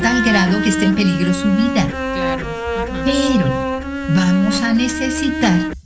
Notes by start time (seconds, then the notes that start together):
0.00 F4
0.49 D#4
0.93 C#4
1.91 C4
2.41 A#3
2.87 C4
3.82 C#4
4.76 D#4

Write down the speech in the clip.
tal grado que esté en peligro su vida. Claro. Pero vamos a necesitar